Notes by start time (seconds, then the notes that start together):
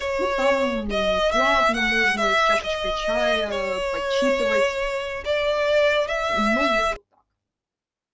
0.00 C#5
0.90 D#5
1.31 E5
1.74 F#5
2.17 E5
2.63 D#5
3.50 C#5
5.25 D5
6.07 E5